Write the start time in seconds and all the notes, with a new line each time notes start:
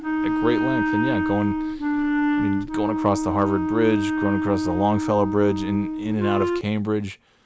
0.00 D#4
1.77 D4
2.65 D#4
6.18 F4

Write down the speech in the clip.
at great length, and yeah, going I mean, going across the Harvard Bridge, going across the Longfellow Bridge, in in and out of Cambridge,